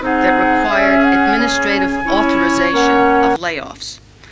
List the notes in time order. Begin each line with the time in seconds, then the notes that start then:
0.00 C4 D#4 G#4 F#5
0.69 C#4 E5
1.03 F#5
1.36 C#3 G#5
2.03 C#4 E4 C#5
2.70 A#3 C#4 F#5